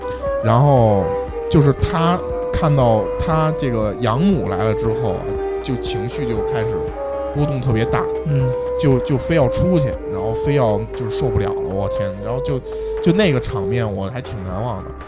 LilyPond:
\new Staff \with { instrumentName = "horn" } { \time 4/4 \tempo 4 = 138 b'8 cis''8 dis''8 cis''8 b'4 ais'4 | gis'8 ais'8 b'2.~ | b'4 fis'8 gis'8 a'2 | g'4 fis'4 a'2 |
cis''4 d''8 a'4. b'4~ | b'4 c''2 a'4~ | a'4 g'2 c''4 | b'4 a'2 g'4 | }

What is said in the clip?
然后就是他看到他这个养母来了之后啊，就情绪就开始波动特别大，嗯，就就非要出去，然后非要就是受不了了，我天！然后就就那个场面我还挺难忘的，